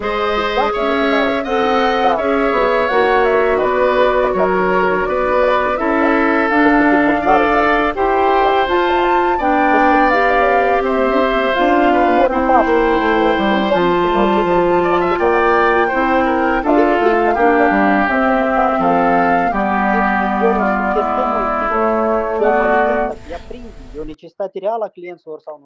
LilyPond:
<<
  \new Staff \with { instrumentName = "flute" } { \time 4/4 \tempo 4 = 83 dis''4 e''4 fis''4 e''4 | fis''8 e''8 d''4 cis''4 d''4 | e''4 f''2 g''4 | a''4 g''4 f''4 e''4 |
f''4 g''2 a''4~ | a''4 g''2 f''4~ | f''4 e''4 f''4 d''4~ | d''2 cis''4 d''4 | }
  \new Staff \with { instrumentName = "oboe" } { \time 4/4 c''4 cis''4 dis''4 cis''4~ | cis''4 b'4 ais'4 b'4 | a'2 d''4 c''4~ | c''4 d''2 c''4~ |
c''8 b'8 c''2.~ | c''8 d''16 e''16 d''4 c''8 ais'8 a'4 | g'2 a'4 g'4~ | g'8 f'8 e'2 fis'4 | }
  \new Staff \with { instrumentName = "clarinet" } { \time 4/4 gis'2 a'4 gis'4 | fis'1 | e'4 d'4 a'4 g'4 | f'4 d'4 g'2 |
f'4 e'2 f'4~ | f'2 e'4 f'4 | d'4 c'2 b4~ | b2 a4 b4 | }
  \new Staff \with { instrumentName = "bassoon" } { \time 4/4 gis4 cis'4 c'4 cis'8 b8 | ais4 b4 fis4 b4 | cis'4 d'2 e'4 | f'4 b2 c'4 |
d'4 c'8 ais8 a8 g8 f8 g8 | f4 ais4 c'4 d'8 a8 | ais8 g8 c'4 f4 g4~ | g4 gis4 a2 | }
>>